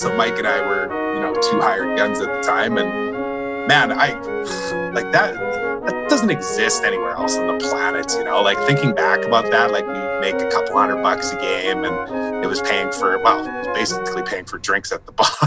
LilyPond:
<<
  \new Staff \with { instrumentName = "trumpet" } { \time 4/4 \tempo 4 = 134 fis''4 f''4 dis''4 cis''4 | dis''4 f''4 dis''4 f''4~ | f''4. fis''8 gis''4 fis''4 | f''4 dis''4 cis''2 |
dis''4 f''4 fis''4 f''4 | dis''2 f''4 fis''4 | gis''8 fis''8 f''4 fis''4 gis''8 fis''8 | f''4 fis''4 gis''4 fis''4 | }
  \new Staff \with { instrumentName = "horn" } { \time 4/4 cis''2 ais'2 | gis'1~ | gis'4 ais'4 b'4 ais'4 | gis'4 fis'8 gis'8 ais'2 |
gis'2 ais'8 c''8 cis''4~ | cis''4 c''4 cis''2 | dis''4 cis''8 c''8 ais'4 gis'4~ | gis'4 ais'4 b'4 ais'4 | }
  \new Staff \with { instrumentName = "trombone" } { \time 4/4 ais'4 gis'4 fis'4 f'4 | dis'4 cis'4 gis4 cis'4~ | cis'1 | b8 cis'8 dis'8 f'8 fis'4. f'8 |
dis'4 cis'4. dis'8 f'8 cis'8 | ais'4 gis'2 ais'4 | gis'2 fis'8 f'8 dis'4 | cis'4. fis'4 f'8 fis'4 | }
  \new Staff \with { instrumentName = "tuba" } { \time 4/4 fis4 cis'4 dis'4 ais4 | c'4 cis'4 c'4 cis'4~ | cis'8 c'8 ais8 gis8 fis8 f8 fis4 | gis8 ais8 b4 fis8 gis8 ais4 |
c'4 cis'4 ais4 gis4 | g4 gis4 cis'4 c'8 ais8 | c'4 cis'4 dis'8 cis'8 c'4 | cis'4 ais8 dis'8 b8 cis'8 fis4 | }
>>